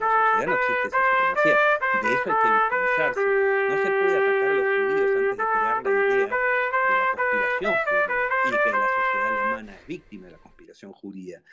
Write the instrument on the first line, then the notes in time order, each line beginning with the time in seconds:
trumpet
0.00 A4
0.46 B4
0.92 C5
1.35 D5
1.81 C5
2.03 B4
2.28 A4
2.70 B4
3.16 G4
5.38 A4
5.84 G4
6.30 B4
6.71 C5
7.17 B4
7.63 E5
7.85 D5
8.08 B4
8.29 C5
8.51 D5
8.73 C5